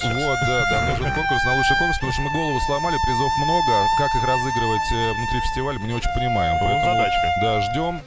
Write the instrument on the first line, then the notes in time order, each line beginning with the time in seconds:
violin
0.00 F5
1.00 G5
2.00 A5
6.02 F5